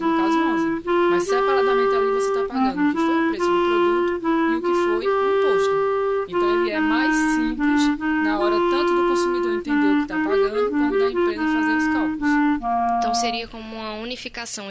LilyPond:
\new Staff \with { instrumentName = "clarinet" } { \time 4/4 \tempo 4 = 143 e'2 f'4 g'4~ | g'2 c'8 d'8 e'4 | f'2 e'4 f'4 | g'2. f'4 |
dis'2 d'4 dis'4 | f'2. d'4 | dis'8 g'8 gis'8 d'8 g'8 f'8 dis'4~ | dis'4 d'4 ais2 | }